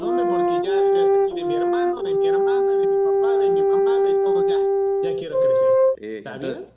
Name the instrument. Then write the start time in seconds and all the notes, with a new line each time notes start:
horn
0.00 F4
0.64 G4
1.31 F4
1.98 G4
5.31 C5